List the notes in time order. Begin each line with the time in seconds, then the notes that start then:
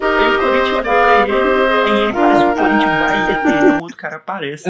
0.00 D#4 G4 A#4 D#5
0.39 C4 C5
0.83 B3 G#4 D5 F5
1.27 C4 G4 C5 D#5
1.68 G#4
2.12 D4 F4 A#4 F5
2.54 D#4 G5
3.39 D4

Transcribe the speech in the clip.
Aí o Corinthians olha pra ele, aí ele ah, parece que o Corinthians vai e até ele, um outro cara aparece.